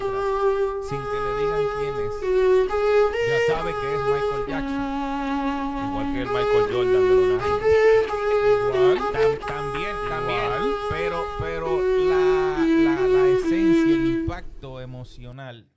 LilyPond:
\new Staff \with { instrumentName = "viola" } { \time 4/4 \tempo 4 = 134 g'2 gis'2~ | gis'4 fis'4 gis'4 ais'4 | gis'2 cis'2~ | cis'2 gis'4 fis'4~ |
fis'8 gis'8 a'4 gis'4. fis'8 | gis'8 a'8 gis'2.~ | gis'2 fis'2 | e'4 fis'4 e'2 | }